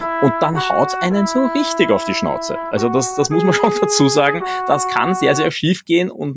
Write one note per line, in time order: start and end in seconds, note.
0.00 0.53 E4
0.55 1.10 F#4
1.11 2.75 E4
2.75 3.30 F#4
3.30 4.39 G#4
4.39 5.49 F#4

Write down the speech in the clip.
Und dann haut's einen so richtig auf die Schnauze. Also das, das muss man schon dazu sagen, das kann sehr, sehr schief gehen und